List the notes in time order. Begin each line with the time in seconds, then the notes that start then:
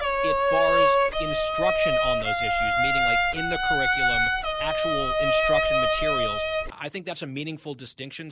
0.00 C#5
1.12 D#5
2.24 F5
3.35 F#5
4.43 D#5